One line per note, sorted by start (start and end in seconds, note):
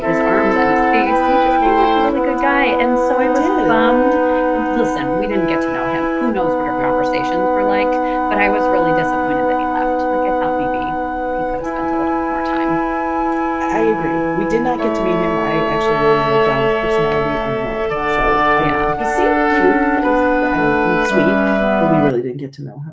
0.00 1.07 C4
0.00 3.16 E4
0.00 1.05 A4
0.00 0.53 E5
0.54 1.05 F#5
1.05 1.59 B3
1.05 1.57 B4
1.05 2.11 G5
1.59 2.12 A3
1.59 2.12 C5
2.12 5.29 B3
2.12 14.75 B4
2.12 5.28 F#5
3.16 5.27 D#4
5.28 6.34 E4
5.28 6.33 E4
5.28 6.33 G#5
6.33 11.61 B3
6.33 11.60 D#4
6.33 11.59 F#5
11.60 15.81 E4
11.60 13.71 E4
11.60 14.76 G#5
13.71 14.77 E3
14.77 17.92 A3
14.77 17.89 C#5
14.77 17.92 E5
15.82 18.96 A4
17.89 18.95 D3
17.89 18.94 D5
17.89 21.07 F#5
18.95 19.48 D4
18.95 21.07 D4
18.95 20.02 A4
19.49 20.02 C#4
20.02 20.54 B3
20.02 22.11 B4
20.55 21.08 A3
21.07 22.11 G3
21.07 21.59 C#4
21.07 22.11 E5
21.59 22.11 B3